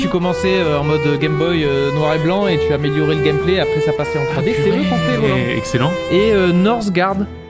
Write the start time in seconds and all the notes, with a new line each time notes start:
0.00 C#5
0.21 B4
0.81 A#4
1.20 F#4
1.61 B4
2.39 A4
2.81 G4
3.59 A4
3.98 A#4
4.39 A4
4.81 D5
5.22 C5